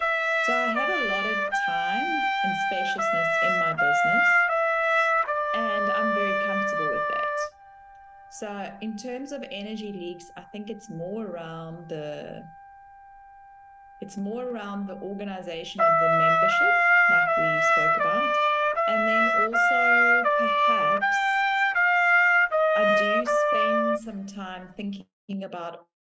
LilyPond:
\new Staff \with { instrumentName = "trumpet" } { \time 4/4 \tempo 4 = 80 e''4 d''4 g''2 | e''4 f''4 e''4 d''4~ | d''2 g''2~ | g''1~ |
g''1~ | g''4 e''4 f''4 e''4 | d''4 e''4 f''4 d''4 | g''4 f''4 dis''4 d''4 | }